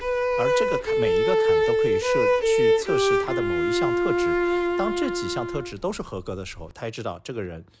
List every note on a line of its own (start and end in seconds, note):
0.00 0.81 B4
0.85 2.02 A4
2.02 2.41 B4
2.41 2.82 A4
2.86 3.26 G4
3.28 5.71 F4